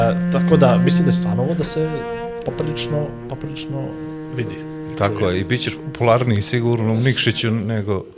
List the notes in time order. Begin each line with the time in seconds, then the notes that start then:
0.00 F3
1.66 A#3
2.48 A#2
3.29 D#3